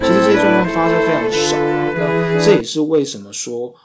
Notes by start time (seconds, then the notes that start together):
0.00 A2 C4 E4 A4
0.32 D4 B4
0.63 A3 E4 A4 C5
1.30 D3 F4 B4
1.93 E3 E4 G#4
2.32 D4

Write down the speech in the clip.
其实这些状况发生非常少了。那这也是为什么说。